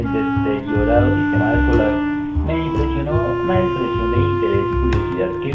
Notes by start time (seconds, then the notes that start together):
0.00 C#4
0.63 D4
2.47 E4
3.06 F4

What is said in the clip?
el deteriorado sistema escolar, me impresionó la expresión de interés y curiosidad que